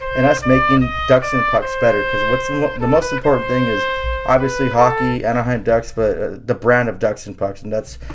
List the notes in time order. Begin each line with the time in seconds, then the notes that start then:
0.00 C5
0.42 D5
0.80 D#5
1.20 D5
1.60 C5
2.80 A4
3.00 B4
3.23 C5
4.38 B4
4.77 A4